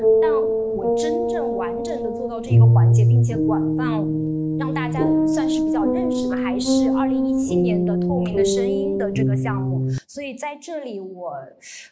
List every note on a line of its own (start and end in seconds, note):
0.00 0.81 A3
0.81 2.48 A#3
2.49 3.30 A#2
3.30 4.97 D#3
5.00 5.83 D#4
5.83 6.64 B3
6.64 7.48 C4
7.48 8.32 F3
8.32 9.15 G3
9.15 9.98 C3